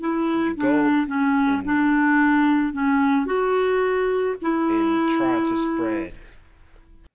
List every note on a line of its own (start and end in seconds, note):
0.00 0.55 E4
0.55 1.07 D4
1.07 1.62 C#4
1.64 2.73 D4
2.73 3.25 C#4
3.25 4.35 F#4
4.41 6.07 E4